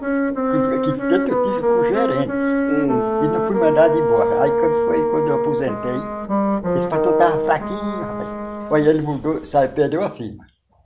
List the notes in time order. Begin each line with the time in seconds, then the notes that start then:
0.00 C#4
0.34 C4
0.97 C#4
1.28 B3
1.61 A#3
1.92 C4
2.27 C#4
2.87 A3
3.53 A#3
5.66 G#3
6.27 G3
6.63 F3
6.90 D#3
7.59 G#3